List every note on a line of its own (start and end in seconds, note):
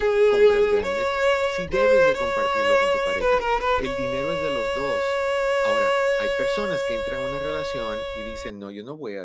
0.00 0.82 G#4
0.82 1.67 C#5
1.71 2.14 C5
2.14 3.20 C#5
3.20 3.39 B4
3.39 3.60 A#4
3.60 3.81 B4
3.83 8.50 C#5